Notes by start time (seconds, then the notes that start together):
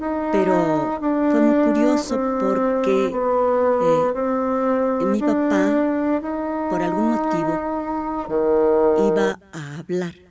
0.00 D#4
1.00 D4
2.08 C4
3.11 B3
4.13 C4
5.19 D4
6.21 D#4
8.28 D#3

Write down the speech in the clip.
pero fue muy curioso porque eh, mi papá, por algún motivo, iba a hablar